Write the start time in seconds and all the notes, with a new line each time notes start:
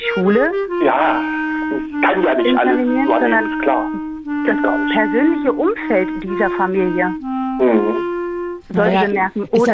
0.00 A#4
0.23 G#4
0.49 G4
0.67 F4
0.94 D#4
1.89 D4
2.11 D#4
2.35 F4
2.60 D4
2.83 D#4
4.23 D4
5.75 D#4
6.24 F4
6.71 D#4
7.19 C4
7.66 F4